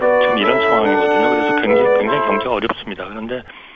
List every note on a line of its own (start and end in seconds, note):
0.00 0.40 B3
0.00 0.40 F#4
0.00 0.40 B4
0.00 0.42 D5
0.40 0.81 C#4
0.40 0.81 E4
0.40 1.64 A4
0.40 0.83 E5
0.82 1.64 D4
0.82 1.66 F#5
1.64 2.02 G#3
1.64 2.05 B3
1.64 2.04 B4
1.64 1.83 E5
1.83 2.04 D5
2.02 2.43 A3
2.02 2.48 E4
2.02 2.45 A4
2.02 2.48 C5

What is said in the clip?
지금 이런 상황이거든요. 그래서 굉장히 굉장히 경제가 어렵습니다. 그런데